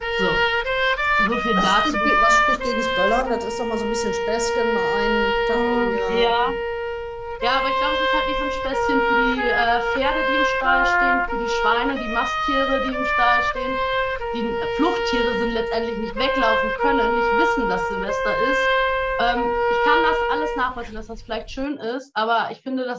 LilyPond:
\new Staff \with { instrumentName = "oboe" } { \time 4/4 \tempo 4 = 93 ais'4 c''8 d''8 dis''4 d''4 | c''4 ais'2.~ | ais'2.~ ais'8 c''8~ | c''4. ais'4 gis'8 ais'8 c''8~ |
c''8 f'4 ais'4 dis''4. | d''4 c''4 ais'2~ | ais'4 c''4 ais'2 | c''2 ais'2 | }